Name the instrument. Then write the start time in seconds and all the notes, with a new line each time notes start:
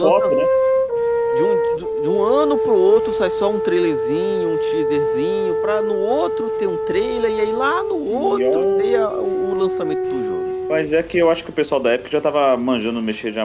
horn
0.00 C5
0.88 A#4
1.82 A4
8.19 G4
9.09 F#4